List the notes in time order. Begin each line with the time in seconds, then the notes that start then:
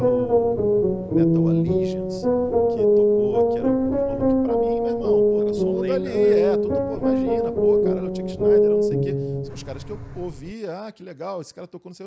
0.00 B3
0.28 A#3
0.57 G#3
0.81 F#3
1.10 E3
1.67 F#3
2.23 B3
2.52 A#3
2.77 G#3
3.32 A#3
3.62 C4
3.91 C#4
4.19 C4
4.47 A#3
5.03 G#3
5.57 F#3
6.12 G#3
6.69 C#4
7.01 C4
7.26 A#3
7.56 G#3
7.82 F#3
8.39 G#3
8.91 C#3